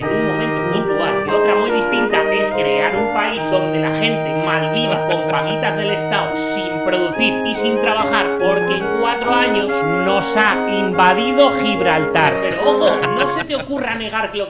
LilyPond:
<<
  \new Staff \with { instrumentName = "trumpet" } { \time 4/4 \tempo 4 = 143 dis''2 d''4 c''4 | ais'4 dis''4 f''2 | g''1~ | g''2 fis''2~ |
fis''4 gis''4 fis''8 gis''8 f''8 fis''8 | gis''4 fis''2 f''4 | fis''2 f''2~ | f''4 dis''4. cis''4. | }
  \new Staff \with { instrumentName = "horn" } { \time 4/4 ais'2. gis'4 | f'4 ais'4 c''4 ais'4~ | ais'1~ | ais'1~ |
ais'4 gis'4 c''4 gis'4~ | gis'4 ais'4 gis'2 | ais'4 gis'2. | ais'2 gis'2 | }
  \new Staff \with { instrumentName = "trombone" } { \time 4/4 g'2. dis'4 | d'4 dis'2 d'4 | dis'1~ | dis'1~ |
dis'2. cis'4~ | cis'8 c'8 cis'4 dis'4 cis'4~ | cis'4 dis'4 cis'2~ | cis'2 c'4 f'4 | }
  \new Staff \with { instrumentName = "tuba" } { \time 4/4 dis4. f8 g4 gis4 | ais8 gis8 g4 gis4 ais4 | dis1~ | dis2. dis'4~ |
dis'4 c'4 gis4 cis'4 | f4 gis8 ais8 c'4 cis'4 | ais4 c'4 cis'4. c'8 | ais8 gis8 fis4 gis4 cis4 | }
>>